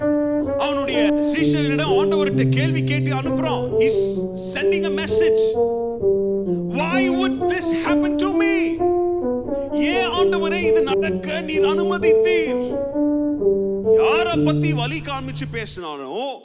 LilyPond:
\new Staff \with { instrumentName = "tuba" } { \time 4/4 \tempo 4 = 130 d'4 cis'4 d'4 d4 | g4 c2 c'8 b8 | a8 g8 fis4 g4 a4 | ais4 g4 f4 c'4 |
f'8 e'8 d'4 e'4 f'4 | b8 cis'8 d'8 ais8 g4 a8 g8 | fis4 g4 a4 b8 cis'8 | d'4 g4 a4 d4 | }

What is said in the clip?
அவனுடைய சீஷர்களிடம் ஆண்டவர்கிட்ட கேள்வி கேட்டு அனுப்புறான். He's sending a message why would this happen to me? ஏன் ஆண்டவரே இது நடக்க நீர் அனுமதித்தீர். யாரை பத்தி வழி காமிச்சு பேசினானோ